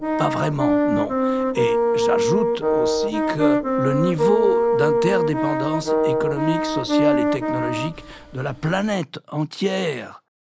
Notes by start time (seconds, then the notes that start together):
0.00 D#4
0.57 D4
1.08 C4
1.54 A#3
2.60 D#3
3.11 D#4
3.37 D4
3.63 C4
4.17 A#3
5.31 D#4
5.84 D#3
6.34 D#4
6.87 D4
7.39 D#4